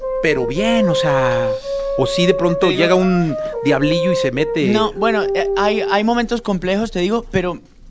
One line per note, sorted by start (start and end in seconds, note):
0.00 0.27 C5
0.28 0.54 A#4
0.54 1.61 C5
1.61 2.70 C#5
2.74 3.00 D#5
3.00 3.27 F5
3.28 3.53 D#5
3.53 3.79 A#4
3.79 4.34 C5
4.35 4.62 A#4
4.65 4.92 G#4
4.94 6.03 G4